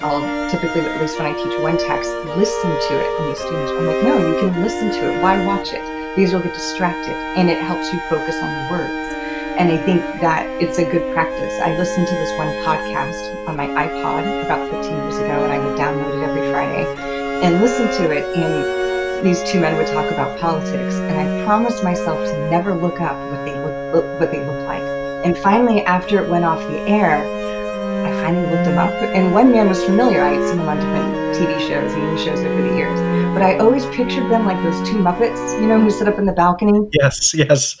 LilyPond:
<<
  \new Staff \with { instrumentName = "violin" } { \time 4/4 \tempo 4 = 53 f''4 d''4 ais'4 dis''4 | f''4 g''2.~ | g''2 gis''2 | f''4 dis''4 cis''4 f''4 |
fis''4 f''4 dis''2 | f''2. dis''4~ | dis''4 f''4 cis''4 dis''8 cis''8 | b'2 ais'4 b'4 | }
  \new Staff \with { instrumentName = "violin" } { \time 4/4 ais'2 d''4 c''4 | ais'1~ | ais'4 c''2. | gis'2. cis''4~ |
cis''2. c''4 | cis''1 | c''2~ c''8 ais'16 gis'16 ais'4~ | ais'8 gis'4. fis'2 | }
  \new Staff \with { instrumentName = "viola" } { \time 4/4 d'8 dis'8 f'4 gis'4 g'4 | f'4 dis'2.~ | dis'1 | cis'4. c'8 cis'4 gis'4 |
fis'4 gis'4 ais'4 gis'4~ | gis'1~ | gis'2 f'4 dis'4~ | dis'4 cis'2 d'4 | }
  \new Staff \with { instrumentName = "cello" } { \time 4/4 ais2. c'4 | d'4 dis'2. | d'4 c'4 gis2 | cis'4 gis4 cis4 cis'8 c'8 |
ais4 gis4 fis4 gis4 | cis2. gis4~ | gis8 g8 f8 gis8 ais8 gis8 g8 dis8 | gis8 fis8 f8 cis8 fis4 b,4 | }
>>